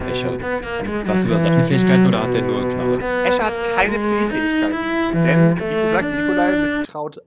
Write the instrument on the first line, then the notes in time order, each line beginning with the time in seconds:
cello
0.00 B2
0.41 B3
0.63 A#3
0.86 G#3
1.05 F#3
1.28 E3
1.70 F#3
2.14 B2
3.00 B3
3.41 A#3
3.87 G#3
4.30 D#4
4.71 E4
5.13 E3
5.59 A3
6.00 D4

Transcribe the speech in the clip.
Escher? Haben was über seine Fähigkeiten oder hat er nur Knarre? Escher hat keine Psi-Fähigkeiten. Denn, wie gesagt, Nikolai misstraut